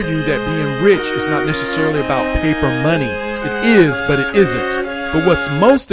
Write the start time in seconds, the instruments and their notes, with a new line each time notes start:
0.00 cello G#3 G#4, clarinet C5, oboe D#5
0.94 cello D#4 F#4, clarinet A#4
1.46 cello C#4 F4
1.91 cello C4 D#4, clarinet D#5, oboe G#5
2.43 cello A#3
2.88 cello G#3 G#4, clarinet C5
3.41 oboe F#5
3.86 cello C#4, clarinet C#5, oboe F5
4.32 cello F#4, clarinet C5, oboe D#5
4.83 cello G#4, clarinet C#5, oboe F5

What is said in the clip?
you that being rich is not necessarily about paper money. It is, but it isn't. But what's most